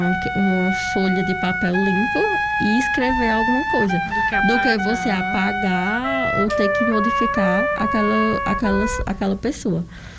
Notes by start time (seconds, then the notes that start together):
0.00 F#5
1.72 G#5
3.01 A5
3.88 G5
4.10 A5
4.32 G5
4.77 F#5
6.03 E5
6.48 D5
6.91 C#5
7.34 D5
7.77 C#5
8.63 B4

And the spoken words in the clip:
um- uma folha de papel limpo e escrever alguma coisa Do que do que você apagar. ou ter que modificar aquela, aquelas, aquela pessoa.